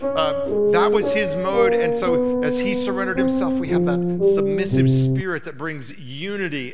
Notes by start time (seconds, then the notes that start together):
0.01 C#4
0.49 G#3
1.02 C#4
1.53 A#3
2.04 B3
3.15 C4
3.69 F3
4.19 G3
4.71 C3